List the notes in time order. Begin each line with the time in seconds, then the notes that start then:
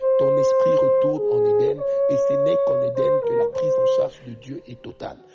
0.00 C5
1.15 G#4
1.77 C#5
2.94 C5
3.22 A#4
3.52 C5